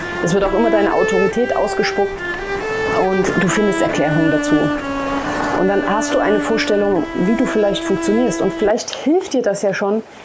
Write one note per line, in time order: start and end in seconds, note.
0.00 0.41 F4
0.46 0.90 E4
0.90 1.30 A4
1.30 2.17 G4
2.18 2.38 F4
2.38 2.60 G4
2.60 3.04 A4
3.04 3.26 G4
3.29 3.47 F4
3.47 3.91 E4
3.92 4.79 D4
4.79 5.22 C#4
5.22 6.95 D4
6.95 8.69 E4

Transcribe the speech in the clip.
Es wird auch immer deine Autorität ausgespuckt und du findest Erklärungen dazu. Und dann hast du eine Vorstellung, wie du vielleicht funktionierst. Und vielleicht hilft dir das ja schon,